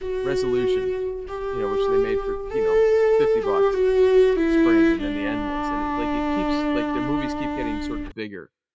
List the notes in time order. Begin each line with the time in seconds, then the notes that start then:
0.01 F#4
1.27 G4
2.50 A4
3.42 G4
3.74 F#4
4.36 E4
4.98 D4